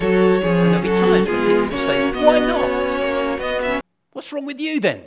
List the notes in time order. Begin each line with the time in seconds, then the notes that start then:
0.00 F#3 F#4 A4 C#5
0.42 F3 C#4 G#4
0.82 F#3 F#4 A4
1.25 G#3 B3 F4 G#4
1.70 A#3 C#4 F#4 C#5
2.12 B3 D#5
2.53 C#4 C#5
2.99 A#3
3.38 B3 D#5
3.61 C#4 E5